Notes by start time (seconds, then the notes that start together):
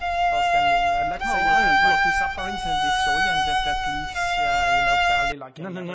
0.00 F5
1.19 G5
2.37 F#5
4.14 F5